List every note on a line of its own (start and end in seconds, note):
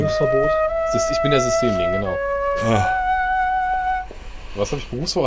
0.00 0.67 D#5
0.67 2.04 E5
2.04 2.70 C#5
2.70 4.07 F#5